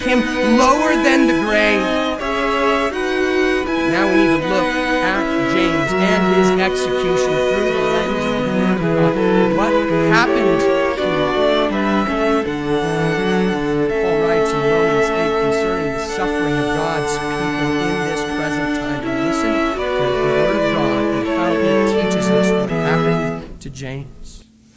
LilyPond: <<
  \new Staff \with { instrumentName = "violin" } { \time 4/4 \tempo 4 = 82 fis''4 gis''2 e''4 | fis''4 gis''4 fis''4 e''4~ | e''4 dis''2. | b'2 cis''4 d''4 |
e''4 fis''2 e''4~ | e''2 fis''2~ | fis''2 e''4 d''4~ | d''4 cis''4 d''4 e''4 | }
  \new Staff \with { instrumentName = "violin" } { \time 4/4 b'2 dis''4 cis''4 | b'1 | ais'4 b'2. | gis'8 a'8 b'8 gis'8 g'4 fis'4 |
b'8 a'2.~ a'8~ | a'1~ | a'2. b'4~ | b'4 a'2 gis'4 | }
  \new Staff \with { instrumentName = "viola" } { \time 4/4 dis'4 e'4 dis'4 gis'4 | fis'4 e'4 dis'4 e'4 | fis'2. b4 | e'2. d'4~ |
d'8 cis'8 d'2 cis'4~ | cis'2 d'2~ | d'2 e'4 fis'4 | e'2 a4 b4 | }
  \new Staff \with { instrumentName = "cello" } { \time 4/4 b4 e'4 c'4 cis'4 | dis'4 e'4 b4 cis'4 | fis4 b4. a8 gis8 fis8 | e8 fis8 gis8 e8 a8 ais8 b8 a8 |
g8 a8 d8 e8 fis8 d8 a4~ | a2 d'4 d4~ | d4 d'4 cis'4 b8 a8 | gis4 a8 g8 fis4 e4 | }
>>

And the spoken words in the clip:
him lower than the grave. But now we need to look at James and his execution through the lens of the Word of God. What happened here? Well, Paul writes in Romans 8 concerning the suffering of God's people in this present time. And listen to the Word of God and how it teaches us what happened to James.